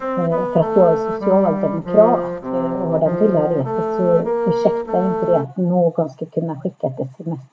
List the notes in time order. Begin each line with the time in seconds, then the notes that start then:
0.00 C4
0.31 B3
0.60 A3
1.19 G3
1.85 F3
2.40 C3
3.04 F3
3.64 A3
4.24 A#3
4.86 A3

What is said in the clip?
för att jag är socialdemokrat och har den tillhörigheten så ursäktar inte det att någon ska kunna skicka ett sms